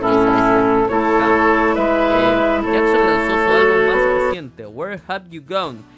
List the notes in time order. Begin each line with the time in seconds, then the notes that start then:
0.00 A2 C#4 E4 A4
0.88 A3 E4 A4 C#5
1.74 G#3 B4 E5
2.62 A3 A4 C#5
3.46 F#4
3.91 B3